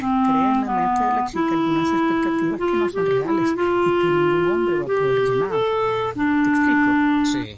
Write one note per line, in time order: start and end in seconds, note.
0.00 0.65 C4
0.65 1.29 B3
1.33 2.58 E4
2.58 2.90 F4
2.93 3.24 G4
3.24 3.55 E4
3.55 4.84 F4
4.86 5.49 G4
5.49 6.13 A4
6.15 7.44 D4